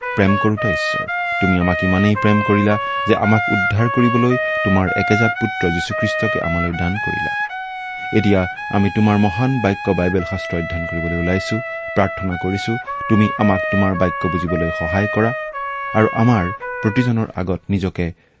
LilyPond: \new Staff \with { instrumentName = "trumpet" } { \time 4/4 \tempo 4 = 112 b'8 cis''8 dis''4 f''4 dis''4 | c''4 cis''4 f''4 cis''4 | dis''4 f''4 fis''4 dis''4 | e''8 fis''8 gis''4 fis''2 |
gis''2. e''4~ | e''2. fis''4 | cis''4 dis''4 cis''4 dis''4~ | dis''4 cis''2 b'4 | }